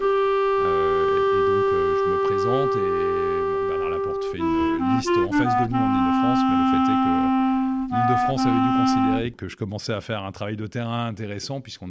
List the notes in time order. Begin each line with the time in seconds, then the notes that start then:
0.00 G4
4.37 E4
4.79 C4
5.04 F4
5.29 D4
5.43 B3
5.70 C4
7.89 B3
8.34 C4